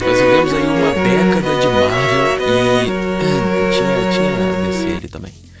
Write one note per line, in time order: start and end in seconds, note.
0.00 0.50 B3
0.00 0.45 D#4
0.00 0.70 F#4
0.00 0.44 B4
0.44 0.95 C#4
0.44 1.40 C#5
0.51 0.95 A#3
0.75 0.95 G#4
0.95 1.40 F#3
0.95 4.74 F#4
0.95 1.43 A#4
1.40 1.88 B3
1.40 1.91 B4
1.40 1.90 D#5
1.90 2.38 A#3
1.90 2.39 C#5
1.90 2.37 E5
2.38 2.86 B3
2.38 2.86 B4
2.38 2.86 D#5
2.86 4.99 F#3
2.86 4.99 A#4
2.86 4.99 C#5
4.74 4.98 E4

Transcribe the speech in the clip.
Nós vivemos aí uma década de Marvel e tinha tinha a DC ali também.